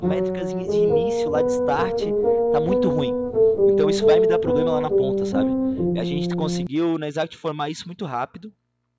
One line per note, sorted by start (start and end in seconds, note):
0.02 0.67 F#3
0.67 0.89 G#3
0.89 1.33 A#3
1.33 1.77 B3
1.78 2.00 A#3
2.00 2.22 G#3
2.23 2.66 A#3
2.66 3.33 B3
3.33 3.55 A3
3.57 4.00 G3
4.00 4.44 A3
4.45 4.89 B3
4.89 5.32 G3
5.32 5.77 C4
5.78 6.67 F3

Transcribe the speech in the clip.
métricazinha de início lá de start tá muito ruim. Então isso vai me dar problema lá na ponta, sabe? A gente conseguiu na Exact formar isso muito rápido.